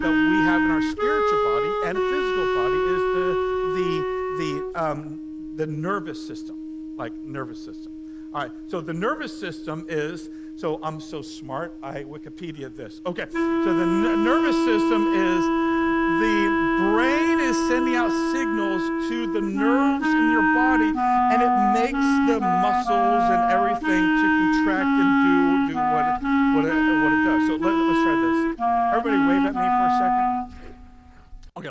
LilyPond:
\new Staff \with { instrumentName = "clarinet" } { \time 4/4 \tempo 4 = 63 dis'4 gis'4 fis'2~ | fis'4 dis'2.~ | dis'1~ | dis'2 e'2~ |
e'1~ | e'8 cis'8 dis'4 b4 cis'8 b8 | ais4 dis'4 cis'4 b8 cis'8 | dis'4 e'4 ais8 cis'8 b4 | }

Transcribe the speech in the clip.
that we have in our spiritual body and physical body is the, the, the, um, the nervous system, like nervous system. All right, so the nervous system is, so I'm so smart, I Wikipedia this. Okay, so the n- nervous system is the brain is sending out signals to the nerves in your body, and it makes the muscles and everything to contract and do, do what, what, it, what it does. So let, us try this. Everybody, wave at me for a second. Okay,